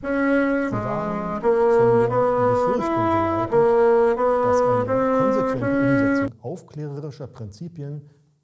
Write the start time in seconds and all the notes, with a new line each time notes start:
0.03 C#4
0.71 G#3
1.41 A#3
2.09 B3
2.77 E4
3.50 A#3
4.15 B3
4.86 C4
5.60 C#4